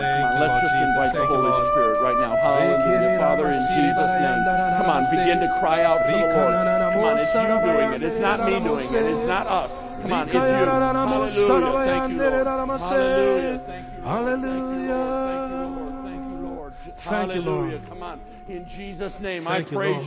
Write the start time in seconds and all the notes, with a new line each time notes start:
0.00 F#5
1.14 D5
2.29 E5
3.43 F#5
5.69 E5
7.93 F#5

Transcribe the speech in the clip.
Thank Come on. Let's Lord just Jesus. invite the Thank you, Holy Lord. Spirit right now. Hallelujah. Father, in Jesus' name. Come on. Begin to cry out to the Lord. Come on. It's you doing it. It's not me doing it. It's not us. Come on. It's you. Hallelujah. Thank you, Lord. Hallelujah. Thank you, Lord. Thank Thank you. Hallelujah. Come on. In Jesus' name, Thank I you, praise Lord.